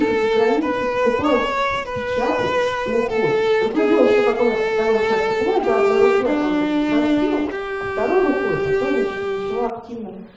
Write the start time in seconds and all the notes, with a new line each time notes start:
0.00 A4
0.61 B4
1.23 C#5
1.85 B4
3.08 A4
3.76 G#4
4.35 A4
5.63 G4
6.25 D4
7.50 G4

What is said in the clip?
их из-за границы, покупай печатай, что хочешь. Другое дело, что, как у нас довольно часто бывает, да, одной рукой она вот это взрастила, а второй рукой потом, значит, начала активно